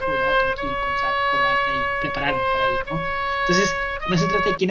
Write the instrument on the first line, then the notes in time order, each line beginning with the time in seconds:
oboe
0.00 C5
0.56 C#5
2.26 C5
2.86 C#5
4.00 D#5
4.15 C#5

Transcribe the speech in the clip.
juzgado, tengo que ir con saco, corbata y prepararme para ir, ¿no? Entonces, no se trata de quién